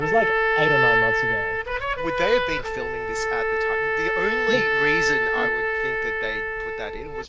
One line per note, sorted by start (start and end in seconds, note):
0.00 1.65 A4
1.66 1.80 B4
1.80 1.96 C#5
1.96 2.62 B4
2.63 7.25 A4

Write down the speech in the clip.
was like eight or nine months ago. Would they have been filming this at the time? The only reason I would think that they put that in was